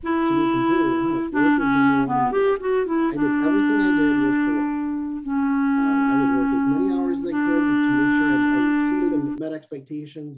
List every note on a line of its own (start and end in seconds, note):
0.03 1.32 E4
1.32 1.58 D4
1.58 2.07 C#4
2.07 2.31 B3
2.31 2.57 G4
2.60 2.86 F#4
2.86 3.12 E4
3.14 5.22 D4
5.22 7.29 C#4
7.29 9.38 D4